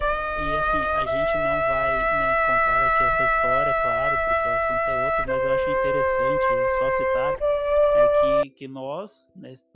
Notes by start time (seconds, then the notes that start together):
0.00 D#5
1.05 E5
5.26 C5
7.39 D5